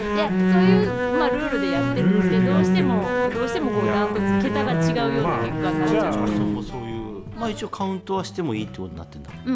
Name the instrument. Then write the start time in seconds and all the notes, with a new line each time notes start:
cello
0.00 G#3
0.28 F#3
0.84 B3
1.41 C#4
1.95 F#3
3.03 B3
3.33 A#3
3.60 G#3
4.17 G3
4.46 G#3
4.69 E3
4.97 C#3
5.24 A#2
5.49 D#3
6.08 G#2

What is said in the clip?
いやそういう、まあ、ルールでやってるのルールでどうしてもどうしてもこうダントツ桁が違うような結果になっちまあゃって、そもそもそういうまあ一応カウントはしてもいいってことになってんだう？